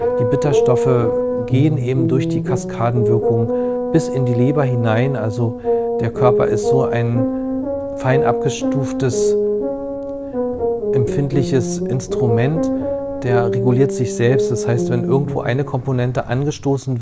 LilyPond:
\new Staff \with { instrumentName = "tuba" } { \time 4/4 \tempo 4 = 122 b4 ais4 b4 b,4 | e4 fis4 gis8 ais8 b4~ | b2.~ b8 ais8~ | ais8 gis4 ais4 c'4 cis'8~ |
cis'8 ais4 c'4 gis4 cis'8~ | cis'4 b8 ais8 gis8 fis8 f4 | fis8 gis8 ais8 c'8 cis'4 g4~ | g4 gis4 f4 cis4 | }